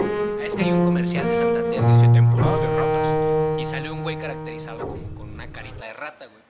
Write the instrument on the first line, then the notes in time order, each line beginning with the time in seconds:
double bass
0.00 G#3
0.59 F3
1.21 A#3
1.78 A#2
2.41 D#3